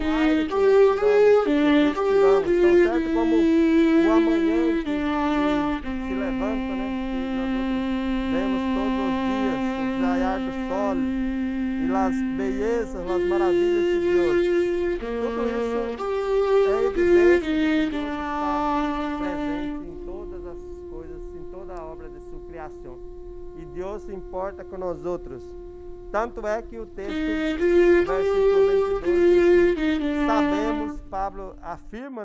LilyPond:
\new Staff \with { instrumentName = "viola" } { \time 4/4 \tempo 4 = 62 dis'8 g'8 gis'8 d'8 g'8 f'8 e'4~ | e'4 d'4 c'2~ | c'1~ | c'4. f'2 ais8~ |
ais8 g'4 f'8 dis'8 d'4.~ | d'8 f'2.~ f'8~ | f'1 | dis'8 f'8 g'4 f'8. dis'16 d'4 | }